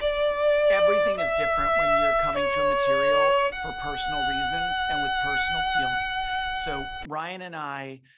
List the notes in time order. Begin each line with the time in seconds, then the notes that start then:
0.00 D5
1.17 E5
2.35 C#5
3.51 F#5